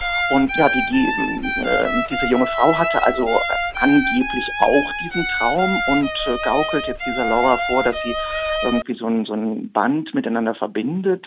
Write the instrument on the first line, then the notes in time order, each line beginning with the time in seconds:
violin
0.00 F5
0.48 G5
0.92 A5
1.42 G5
1.64 F5
1.84 E5
2.10 F5
2.33 E5
3.25 F5
3.74 G5
4.20 G#5
5.10 F#5
5.58 F5
6.02 D#5
6.99 F5
7.92 D#5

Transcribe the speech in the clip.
Und ja, die, die, äh, diese junge Frau hatte also äh, angeblich auch diesen Traum und äh, gaukelt jetzt dieser Laura vor, dass sie irgendwie so ein, so ein Band miteinander verbindet.